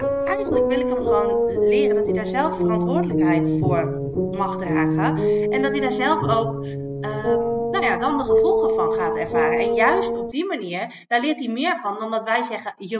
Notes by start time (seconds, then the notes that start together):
0.00 C#4
0.52 B3
1.05 A#3
1.54 G#3
2.07 F#3
2.58 F3
3.09 D#3
3.62 C#3
4.15 F#3
4.66 D#3
5.17 G#3
6.21 C#3
7.24 A#3
8.25 A3
9.31 A#3